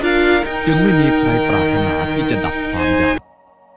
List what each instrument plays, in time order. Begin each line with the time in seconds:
0.00 cello D4, viola F4, violin A#4 F5
0.43 viola D#4, cello D#4, violin G5
1.30 cello D#3
2.33 cello D#4
2.74 violin C5 G#5